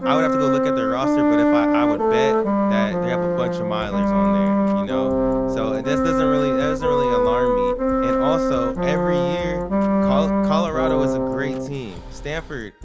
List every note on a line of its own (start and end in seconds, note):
0.00 0.97 C4
1.01 1.97 D4
1.97 2.43 A3
2.43 2.89 G3
2.89 3.86 F3
3.91 4.87 G3
4.87 5.82 C3
5.82 6.79 C4
6.79 7.76 B3
7.77 8.74 C4
8.75 9.69 F3
9.69 10.65 G3
10.72 11.68 C3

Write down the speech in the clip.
I, would have to go look at their roster, but if I, I would bet that they have a bunch of milers on there, you know. So this doesn't really that doesn't really alarm me. And also, every year, Colorado is a great team. Stanford